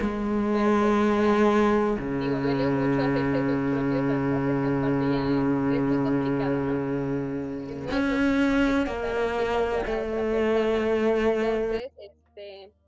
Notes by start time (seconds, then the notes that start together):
0.00 G#3
1.98 C#3
7.91 C#4
8.86 A#3
9.85 A3